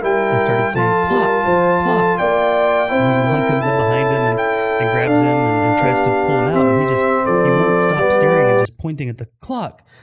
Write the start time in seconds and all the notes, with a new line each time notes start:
0.00 G3 E4 A#4 G5
0.73 F3 F4 A4 A5
1.08 G3 A#4
1.44 F3 C5
1.84 A4
2.17 A#3 D5 G5
2.88 C4 E4 C5
3.26 A#4
3.61 C#4 A4 A5
4.37 G5
5.05 D4 F5
5.80 B3 G4
6.51 C4 E5
7.24 F3 A4 D5
7.96 G3 B3 G4